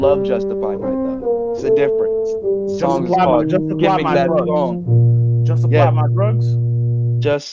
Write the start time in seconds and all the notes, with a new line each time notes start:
0.00 G3
0.81 C4
1.22 A#3
1.64 A3
2.42 G3
2.83 F3
3.24 D#3
4.06 F3
4.86 A#2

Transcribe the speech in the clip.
love Justify My Thug. It's a difference. Just Song is supply, my, just supply my drugs. song. Just supply Yeah. my drugs. Just